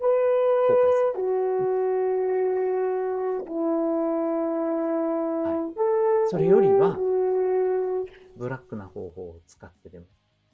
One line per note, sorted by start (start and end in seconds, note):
0.00 1.14 B4
1.14 3.45 F#4
3.46 5.76 E4
5.76 6.34 A4
6.35 6.93 G4
6.93 8.09 F#4